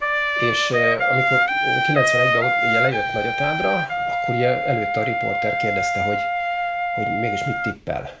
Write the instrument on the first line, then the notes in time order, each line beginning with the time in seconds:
trumpet
0.00 D5
0.72 D#5
0.99 F5
1.47 G5
1.95 D#5
2.41 F5
2.91 G5
3.89 F5